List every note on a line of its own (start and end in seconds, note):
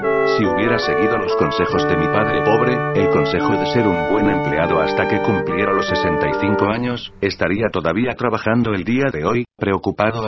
0.00 0.42 A3
0.00 0.42 C#4
0.00 0.43 G4
0.00 0.42 E5
0.42 0.83 B3
0.42 0.63 D4
0.42 0.64 F#4
0.42 1.26 D5
0.63 0.81 E4
0.63 0.85 G#4
0.81 1.67 A3
0.81 1.23 F#4
0.81 4.63 A4
1.28 1.70 E4
1.28 1.70 C#5
1.69 2.94 D3
1.69 2.94 F#4
1.69 2.96 D5
2.94 3.36 A3
2.94 3.35 C#4
2.94 3.36 E5
3.35 5.45 D4
3.35 4.18 D4
3.35 4.60 F#5
4.18 4.60 D3
4.60 5.86 G3
4.60 5.88 A#4
4.60 5.44 G5
5.48 5.88 G4
5.48 6.30 D5
5.86 6.28 F#3
5.86 6.72 D4
5.86 6.31 A4
6.28 6.70 G3
6.28 6.73 G4
6.28 6.72 A#4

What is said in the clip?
Si hubiera seguido los consejos de mi padre pobre, el consejo de ser un buen empleado hasta que cumpliera los 65 años, estaría todavía trabajando el día de hoy, preocupado